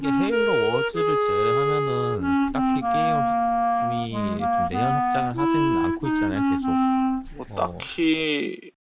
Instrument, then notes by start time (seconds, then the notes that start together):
clarinet
0.00 C#4
0.29 A#4
0.93 G#4
2.18 C#4
2.51 C4
2.80 A#3
4.09 G#3
4.38 A#3
4.70 B3
5.34 E4
6.00 D#4
6.30 C#4
6.59 C4